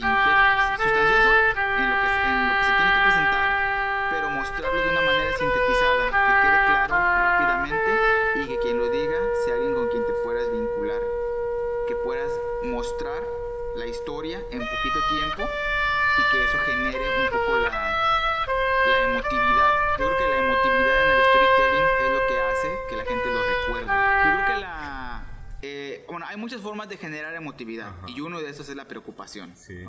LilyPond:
\new Staff \with { instrumentName = "oboe" } { \time 4/4 \tempo 4 = 78 g'4 a'4 g'2~ | g'2 c''4 b'4 | g'4 f'4 a'4 ais'4~ | ais'1~ |
ais'2. dis''4 | d''2 c''8 ais'8 e''4 | c''4 d''4 c''2~ | c''2 b'4 g'4 | }